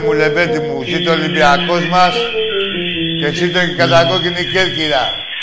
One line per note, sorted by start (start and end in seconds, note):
0.00 0.42 A3
0.46 0.86 A#3
0.86 2.11 F3
2.12 2.32 A#3
2.32 2.51 A3
2.51 2.71 G3
2.73 2.93 F3
2.93 3.35 E3
3.36 3.77 F3
3.77 4.18 C3